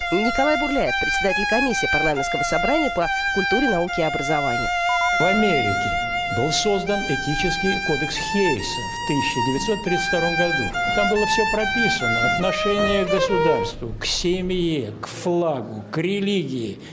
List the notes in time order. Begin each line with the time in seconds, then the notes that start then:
0.00 F5
0.86 G5
1.28 G#5
1.70 G5
2.15 F5
3.01 G5
3.87 F5
6.86 G5
8.14 A5
8.58 A#5
9.85 G5
10.73 F5
11.15 A5
11.59 G5
11.99 F5
12.41 D#5
13.07 D5
13.17 C5
13.28 A#4